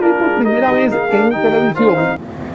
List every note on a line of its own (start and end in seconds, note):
0.00 0.23 A#3
0.00 0.43 D4
0.00 0.42 F4
0.00 0.44 A#4
0.23 0.44 G#3
0.42 0.66 G3
0.42 1.09 D#4
0.42 0.64 A#4
0.42 0.87 D#5
0.66 0.88 D#3
0.66 0.88 G4
0.89 1.32 A#3
0.89 1.33 G#4
0.89 1.30 F5
1.10 1.31 D4
1.30 1.76 D#3
1.30 1.75 D#4
1.30 1.74 G4
1.30 1.74 G5
1.74 1.98 D4
1.74 1.95 F4
1.74 2.16 C5
1.74 2.16 F5
1.95 2.16 C4
1.95 2.16 D#4